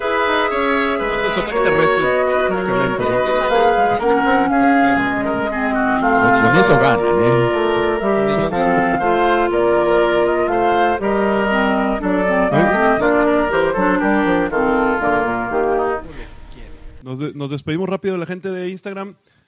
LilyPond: <<
  \new Staff \with { instrumentName = "flute" } { \time 4/4 \tempo 4 = 120 e''2. cis''4 | dis''4 cis''4 dis''4 f''4 | fis''4 f''4 dis''2 | f''4 d''2. |
e''4 f''2 d''4~ | d''8 dis''8 f''4 dis''2 | d''4 dis''4 d''4 c''4 | ais'4 a'4 ais'4 g'4 | }
  \new Staff \with { instrumentName = "oboe" } { \time 4/4 b'4 cis''4 b'4 cis''4~ | cis''8 b'8 ais'4 b'2 | ais'4 gis'4. ais'8 gis'8 fis'8 | f'2 ais'2~ |
ais'4 a'4 c''4 ais'4~ | ais'4 c''4 ais'2 | a'4 g'4 f'8 ais'4 a'8 | g'4 f'2~ f'8 dis'8 | }
  \new Staff \with { instrumentName = "clarinet" } { \time 4/4 gis'2. fis'4~ | fis'2. gis'4 | cis'2. c'4~ | c'4 ais4 f'2 |
g'4 c'4 f'2~ | f'2 g'4 c'4 | d'8 c'8 ais8 c'8 d'4 g'8 d'8~ | d'4 c'4 ais2 | }
  \new Staff \with { instrumentName = "bassoon" } { \time 4/4 e'8 dis'8 cis'4 gis4 ais4 | b4 fis4 b4 ais8 gis8 | ais8 c'8 cis'4 gis2 | a4 ais2 a4 |
g4 f4 a4 ais4~ | ais4 a4 g2 | fis4 g8 a8 ais4 e8 fis8 | g8 f8 dis4 d8 ais,8 dis4 | }
>>